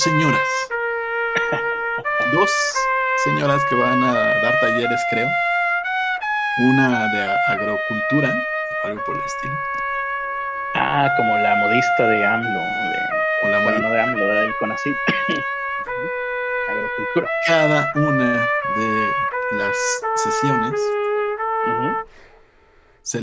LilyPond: \new Staff \with { instrumentName = "trumpet" } { \time 4/4 \tempo 4 = 87 c''4 ais'2 d''4 | c''4 cis''4 dis''4 f''4~ | f''8 fis''8 gis''4 fis''8 f''8 dis''4~ | dis''4 cis''2. |
f''2 fis''4 dis''4 | e''8 dis''8 cis''2 b'4~ | b'4 e''4 d''4 cis''4 | b'4 a'4 gis'4 a'4 | }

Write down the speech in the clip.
señoras. dos señoras que van a dar talleres, creo. Una de agrocultura o algo por el estilo. Ah, como la modista de AMLO. De, o la bueno, no de AMLO, del CONACYT. Agrocultura. Cada una de las sesiones se